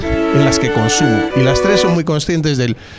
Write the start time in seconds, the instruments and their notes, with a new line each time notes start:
0.00 cello C#4, viola E4, violin A4 E5
0.64 cello D4, viola D4, violin F#5
0.98 viola E4
1.29 cello B3, viola F#4, violin B4 D5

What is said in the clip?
en las que consumo. Y las tres son muy conscientes del,